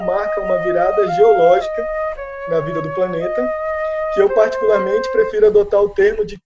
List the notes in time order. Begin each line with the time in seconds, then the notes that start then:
0.00 D#5
1.07 F5
1.60 D#5
2.16 C#5
3.19 D#5
4.28 C5